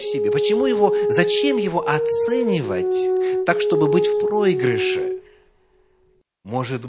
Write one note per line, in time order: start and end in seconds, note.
0.00 1.74 G#4
1.75 2.62 A#4
2.62 3.46 F#4
3.46 4.33 G#4
4.34 5.21 F#4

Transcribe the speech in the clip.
себе? Почему его, зачем его оценивать так, чтобы быть в проигрыше? Может